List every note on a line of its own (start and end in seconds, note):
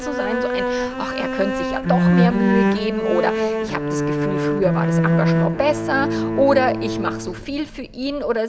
0.00 0.91 B3
0.91 1.83 C4
1.84 2.30 F3
2.30 2.76 G3
2.76 3.68 A3
3.69 4.61 D3
4.64 5.53 E3
5.53 7.38 A2